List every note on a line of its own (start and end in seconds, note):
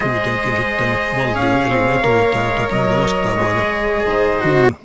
0.00 1.34 G#3
0.00 2.02 G#4
0.00 1.34 C5
0.00 1.35 D#5
1.34 1.67 C#4
1.34 4.03 C#5
1.34 2.69 F5
1.69 2.02 C4
2.02 2.34 A#3
2.02 3.37 A#4
2.34 2.68 G#3
2.70 3.35 F#3
2.70 4.69 D#5
3.35 4.02 G#3
3.42 4.39 G#4
4.05 4.69 G#2
4.05 4.69 C5
4.39 4.69 F#4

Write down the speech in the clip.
kuitenkin sitten valtion elinetuja tai jotakin muuta vastaavaa. Ja kun